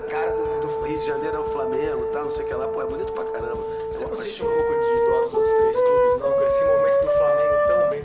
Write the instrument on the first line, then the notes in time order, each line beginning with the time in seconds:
horn
0.00 A4
4.40 A#4
5.32 A4
5.74 B4
6.20 C#5
7.06 D5